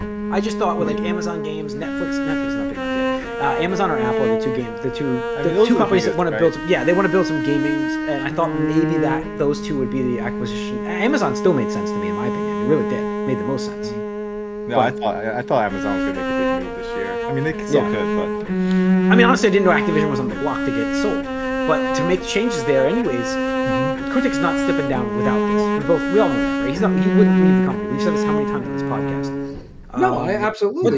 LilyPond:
\new Staff \with { instrumentName = "cello" } { \time 4/4 \tempo 4 = 65 gis2 cis'4 c'8 ais8 | a4 ais2 dis'4~ | dis'4 dis4 gis2~ | gis1~ |
gis4 cis'8 c'8 ais4 gis4 | fis4 gis4 cis'4 c'4 | ais4 c'4 cis'4 gis4 | cis'4 fis4 gis4 cis4 | }